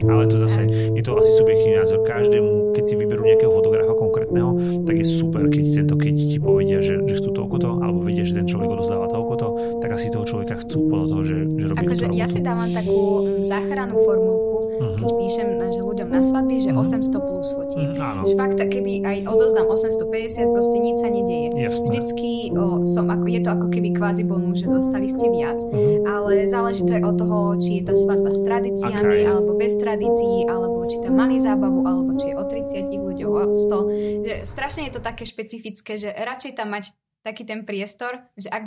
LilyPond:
\new Staff \with { instrumentName = "tuba" } { \time 4/4 \tempo 4 = 56 a,4 a4 gis4 a4 | f8 e8 d4 g4 f4 | ais2 dis4 f4 | g4 a4 ais4 c'4 |
cis'4 g4 a4 ais4~ | ais4 f2 c'8 ais8 | gis8 g8 f4 g4 gis4 | ais4 c'4 cis'4 gis4 | }